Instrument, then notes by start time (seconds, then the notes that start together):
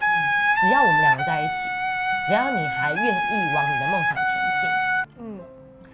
trumpet
0.00 G#5
0.56 A5
1.18 F#5
2.95 G#5
4.15 F#5